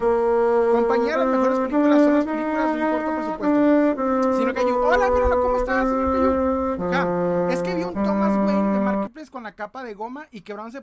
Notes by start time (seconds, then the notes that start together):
0.00 A#3
1.12 C4
1.70 D4
2.25 D#4
3.41 D4
3.96 C4
4.54 B3
5.66 C4
6.77 F3
7.95 G3